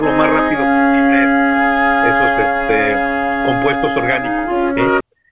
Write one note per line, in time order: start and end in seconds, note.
0.00 0.52 C4
0.00 0.54 D#4
0.00 4.74 G#4
0.00 0.54 D#5
0.52 1.57 C#4
0.52 4.21 C#4
0.52 4.76 F5
1.57 4.47 C#3
4.21 4.46 D#4
4.46 5.00 C#4
4.46 4.72 F4
4.76 5.00 F#4
4.76 5.00 A#4
4.76 5.00 D#5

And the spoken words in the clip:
lo más rápido posible esos, esos este, compuestos orgánicos.